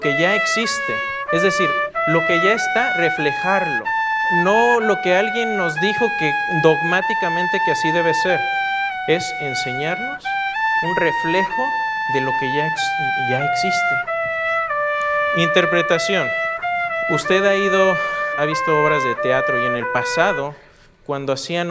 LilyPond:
\new Staff \with { instrumentName = "trumpet" } { \time 4/4 \tempo 4 = 94 e''4 cis''4 d''4 e''4 | fis''4 gis''4 a''4 gis''8 fis''8~ | fis''4 gis''2 a''4~ | a''4 g''4 fis''2 |
g''8 a''8 ais''4 a''2 | g''4 f''4 e''4 d''4~ | d''4 e''4 f''8 e''8 d''4~ | d''4 c''4 d''4 b'4 | }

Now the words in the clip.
que ya existe, es decir, lo que ya está, reflejarlo. No lo que alguien nos dijo que dogmáticamente que así debe ser, es enseñarnos un reflejo de lo que ya, ya existe. Interpretación. Usted ha ido, ha visto obras de teatro y en el pasado, cuando hacían